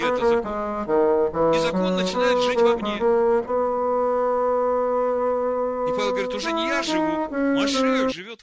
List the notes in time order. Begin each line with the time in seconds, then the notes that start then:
0.00 B3
0.20 A#3
0.43 G#3
0.86 D#3
1.32 E3
1.71 F#3
2.12 B3
2.54 A#3
2.81 G#3
2.99 A#3
3.46 B3
6.42 E4
6.86 D#4
7.30 C#4
7.72 C4